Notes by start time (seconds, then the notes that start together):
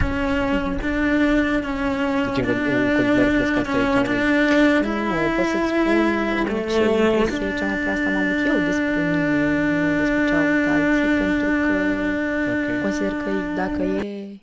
0.00 C#4
0.81 D4
1.63 C#4
2.43 D4
3.65 C#4
4.06 D4
4.84 E4
6.48 A3
7.29 D4